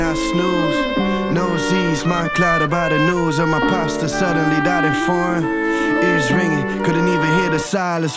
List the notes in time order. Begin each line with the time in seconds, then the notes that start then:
0.02 C5
1.35 A#4
2.04 D#5
2.23 D5
2.69 C5
3.15 A#4
4.11 G4
5.41 A4
6.78 A#4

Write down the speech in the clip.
out snooze. No Z's, mind cloud about the news of my pops suddenly died in foreign. Ears ringing, couldn't even hear the silence